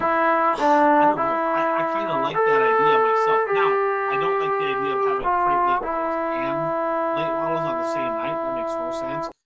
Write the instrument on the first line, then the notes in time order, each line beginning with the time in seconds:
trombone
0.00 E4
0.58 D4
1.16 E4
2.34 A4
3.46 G4
5.23 F4
5.83 E4